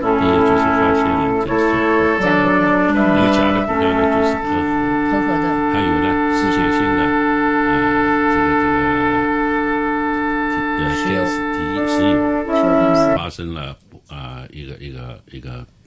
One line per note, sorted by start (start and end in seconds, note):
0.00 1.47 A2
0.00 1.45 C#4
0.00 1.46 E4
0.00 1.46 A4
1.45 2.17 A3
1.45 2.18 E4
1.45 2.93 A4
1.45 2.19 C#5
2.17 2.90 F#3
2.17 3.67 D4
2.17 2.94 D5
2.93 3.67 G3
2.93 3.66 B4
2.93 4.41 E5
3.67 4.38 A3
3.67 4.40 C#4
3.67 13.17 A4
4.38 11.70 D3
4.38 12.45 D4
4.38 12.45 F#5
11.74 12.46 D4
12.45 13.17 C#4
12.45 13.17 E4
12.45 13.17 E5